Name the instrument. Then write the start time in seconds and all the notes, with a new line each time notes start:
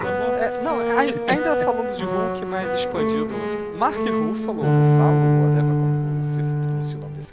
double bass
0.02 B3
0.68 A#3
1.33 B3
1.99 F#3
2.62 B3
2.97 A3
3.30 G#3
3.95 A3
4.61 D3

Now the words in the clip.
normal. É, não, ai- ainda falando de Hulk, mas expandido. Mark Ruffalo, Ruffalo, whatever como se pronuncia o nome desse